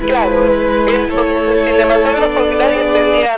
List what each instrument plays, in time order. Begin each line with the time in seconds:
0.00 cello G#3, viola E4, violin B4
1.08 cello A3, violin A4 C#5
2.16 cello B3, viola D4, violin D5
2.72 violin G#4